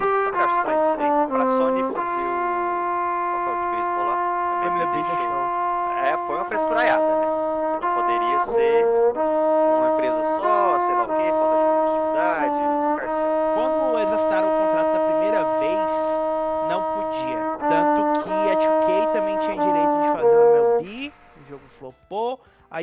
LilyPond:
\new Staff \with { instrumentName = "trombone" } { \time 4/4 \tempo 4 = 92 g'8 f'8 dis'8 d'8 c'4 f'4~ | f'1~ | f'2 dis'2 | f'4 ais4 dis'2 |
f'4 dis'2 d'4 | dis'1~ | dis'2. d'4 | dis'2 d'4 ais4 | }